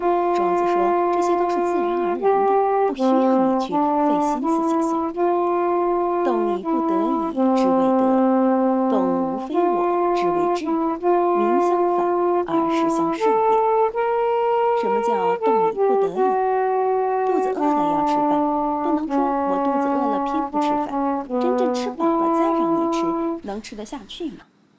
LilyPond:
\new Staff \with { instrumentName = "saxophone" } { \time 4/4 \tempo 4 = 82 f'2. g'4 | c'4 d'4 e'4 f'4~ | f'4 e'4 c'2~ | c'4 f'4. e'8 f'4~ |
f'4 e'4 a'4 ais'4~ | ais'4 a'8 g'8 fis'2 | d'2 cis'2 | d'8 cis'8 b4 e'2 | }